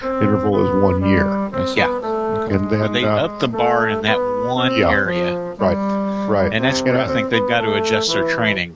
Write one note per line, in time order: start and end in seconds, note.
0.01 0.52 C4
0.52 0.99 B3
0.99 1.50 G3
1.51 1.75 C4
1.75 2.01 B3
2.01 2.49 A3
2.49 3.50 G#3
3.52 4.02 A3
4.05 4.55 B3
4.55 5.04 C4
5.04 5.54 F3
5.58 6.55 G3
6.55 7.06 C3
7.06 7.30 C4
7.30 7.56 B3
7.57 8.06 A3
8.06 8.56 E3